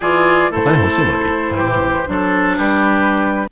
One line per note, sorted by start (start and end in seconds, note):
0.00 0.50 E3
0.00 0.50 F4
0.00 0.51 G#4
0.00 0.53 D5
0.50 1.53 A3
0.50 2.05 E4
0.50 1.54 A4
0.50 2.57 C5
1.53 2.05 E3
1.53 2.07 G4
2.06 2.59 F#3
2.06 3.48 D4
2.06 2.57 A4
2.57 3.48 G3
2.57 3.47 G4
2.57 3.48 B4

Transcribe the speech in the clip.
他に欲しいものがいっぱいあるんだよな。